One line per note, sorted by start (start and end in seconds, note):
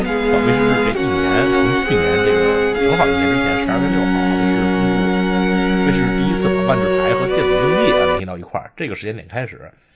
0.00 0.94 G#3
0.00 0.91 B3
0.00 0.95 F5
0.07 0.94 G#4
0.94 1.82 A#3
0.94 1.86 C#4
0.94 1.85 F#4
0.94 2.74 F#5
1.82 2.78 G#3
1.82 2.73 C4
1.82 3.67 G#4
2.74 3.66 C#4
2.74 6.39 C#4
2.74 3.65 F5
3.66 7.29 F#3
3.66 7.28 A#4
3.66 6.39 F#5
6.39 8.20 F#4
6.39 7.29 C#5
7.28 8.20 B3
7.28 8.19 B4
7.28 8.20 D5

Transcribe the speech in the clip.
把威士忌这一年从去年这个正好一年之前十二月六号啊威士忌公布。威士是第一次把万智牌和电子竞技啊联系到一块，这个时间点开始，